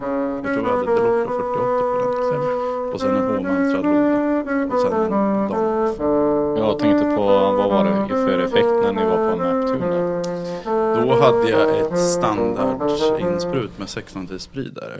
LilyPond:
\new Staff \with { instrumentName = "bassoon" } { \time 4/4 \tempo 4 = 141 cis4 cis'8 b8 ais4 b4~ | b2. c'4 | cis'4 d'4. cis'8 b8 a8 | g4 a4 d2 |
d'4 b4 g4 c'4 | ais4 a4 c'4 f4~ | f4 a4 ais4 dis4 | f4 ais,8 c8 d8 dis8 f4 | }